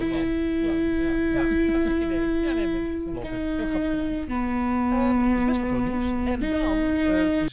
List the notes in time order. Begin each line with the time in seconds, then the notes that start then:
0.00 E4
3.23 D#4
4.28 B3
6.41 D#4